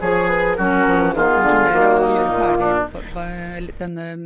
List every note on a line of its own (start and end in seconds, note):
0.00 0.58 F3
0.00 0.57 G#4
0.00 0.27 C#5
0.27 0.55 B4
0.55 0.86 F#3
0.55 1.14 C#4
0.55 1.14 F#4
0.55 1.12 A#4
0.86 1.14 F3
1.12 1.42 D#3
1.12 1.70 B3
1.12 2.00 F4
1.12 1.68 G#4
1.42 1.70 D3
1.68 2.27 D#3
1.68 2.85 A#3
1.68 2.26 F#4
2.00 2.57 D#4
2.26 2.84 A#2
2.26 2.83 F4
2.59 2.88 D4